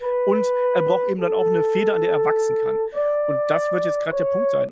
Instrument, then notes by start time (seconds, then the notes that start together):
horn
0.00 B4
1.18 A4
2.92 D5
4.10 C#5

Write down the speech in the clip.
Und er braucht eben dann auch eine Feder, an der er wachsen kann. Und das wird jetzt gerade der Punkt sein.